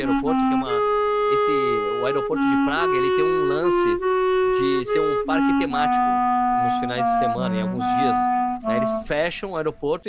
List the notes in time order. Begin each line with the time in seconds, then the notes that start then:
0.00 C#4
0.23 C4
0.65 G#4
2.31 C#4
2.76 F#4
3.60 F4
3.98 F#4
4.84 G#4
5.25 C#4
5.69 B3
6.94 A#3
7.35 F#3
7.76 B3
8.61 A3